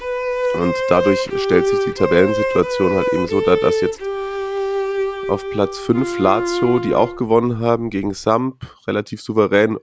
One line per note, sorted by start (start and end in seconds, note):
0.00 0.61 B4
0.61 1.26 C5
1.29 1.95 G4
1.96 2.61 C5
2.61 3.27 B4
3.28 3.94 A4
3.99 5.92 G4
5.92 7.24 F4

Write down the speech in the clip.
Und dadurch stellt sich die Tabellensituation halt eben so dar, dass jetzt auf Platz 5 Lazio, die auch gewonnen haben gegen Samp, relativ souverän.